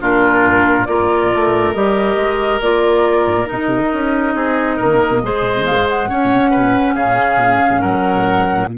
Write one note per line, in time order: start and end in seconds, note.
0.00 0.87 A#2
0.00 0.87 D4
0.00 0.87 F4
0.00 0.85 A#4
0.85 1.31 A#3
0.85 1.74 F4
0.85 4.35 A#4
0.85 1.72 D5
1.34 1.75 A3
1.73 2.16 G3
1.73 2.61 G4
1.73 2.60 D#5
2.16 2.59 G#3
2.61 3.48 A#3
2.61 3.45 F4
2.61 3.48 D5
3.45 5.19 D#4
3.45 3.93 D#4
3.45 5.65 D#5
3.93 4.34 C#4
4.34 4.78 C4
4.34 4.76 G#4
4.76 5.22 A#3
4.76 5.19 A#4
5.22 6.09 G#3
5.22 6.07 G#4
5.22 6.09 C5
5.65 5.87 F5
5.88 6.95 F#5
6.07 8.67 C#4
6.07 6.95 C#4
6.07 6.50 C#5
6.50 6.93 B4
6.94 7.82 C#3
6.94 7.80 G#4
6.94 7.81 F5
7.80 8.67 F#3
7.80 8.67 A#4
7.80 8.67 F#5